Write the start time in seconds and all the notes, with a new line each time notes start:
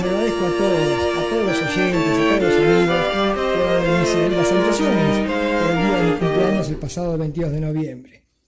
0.00 A#3 F4 D5 A#5
1.45 E4 G5
1.66 D4
1.92 A3 E4 C#5 A5
2.18 G5
2.39 D4 F4 A4 F5
2.65 C4
2.87 B3 G4 D5
3.13 G3
3.35 C4 C5 D#5
3.61 A#3
3.84 A3 F4 F5
4.05 D#5
4.30 A#3 A#4 D5
4.54 G#3
4.78 G3 D#4 D#5
5.26 G#3 C5 F5
5.72 A#3 D4 A#4
5.98 G#4
6.19 D#3 A#3 G4 D#5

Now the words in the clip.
agradezco a todos, a todos los oyentes, a todos los amigos, por las salutaciones por el día de mi cumpleaños el pasado 22 de noviembre.